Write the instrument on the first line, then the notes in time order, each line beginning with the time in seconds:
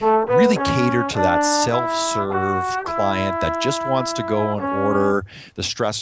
trombone
0.00 A3
0.27 B3
0.56 C#4
1.14 D4
1.70 E4
2.32 F#4
2.86 E4
4.57 C#4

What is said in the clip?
really cater to that self-serve client that just wants to go and order the stress